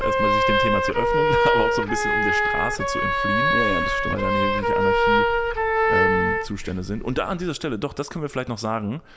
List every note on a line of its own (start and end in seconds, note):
0.00 0.92 C5
0.94 1.86 A#4
1.88 2.79 G#4
2.79 4.17 C#5
4.17 4.62 C5
4.62 5.54 A#4
5.55 6.47 A4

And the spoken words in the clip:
Erstmal sich dem Thema zu öffnen, aber auch so ein bisschen um der Straße zu entfliehen Ja, ja, das stimmt. weil dann hier wirklich Anarchie ähm, Zustände sind. Und da an dieser Stelle, doch, das können wir vielleicht noch sagen,